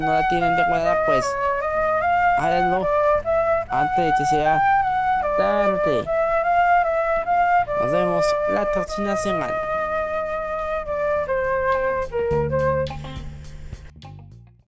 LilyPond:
\new Staff \with { instrumentName = "flute" } { \time 4/4 \tempo 4 = 149 fis''4 f''4 dis''4 cis''4 | dis''4 f''4 fis''4 d''4 | e''4 fis''2 g''4 | fis''4 d''2 e''4 |
f''4 e''4 f''4 d''4~ | d''2 dis''2~ | dis''2. d''4 | c''2 ais'4 c''4 | }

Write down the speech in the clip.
no la tienen decorada, pues háganlo antes de que sea tarde. Nos vemos la próxima semana.